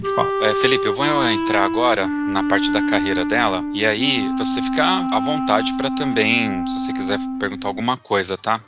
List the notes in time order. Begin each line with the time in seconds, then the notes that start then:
0.02 G4
0.98 E4
1.98 D4
3.93 C4